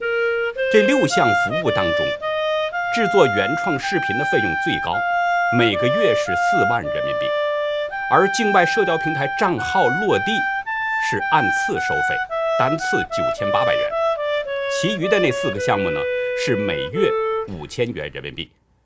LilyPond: \new Staff \with { instrumentName = "clarinet" } { \time 4/4 \tempo 4 = 110 ais'4 c''4 f''8. dis''16 d''4 | dis''4 f''2 g''4~ | g''4 f''4. d''4 f''8~ | f''8 d''2 g''4.~ |
g''4. fis''4 g''4 a''8~ | a''8 g''4 fis''4 e''4 fis''8 | e''8 d''4 e''8 d''8 cis''4 d''8 | cis''8 b'2~ b'8 a'4 | }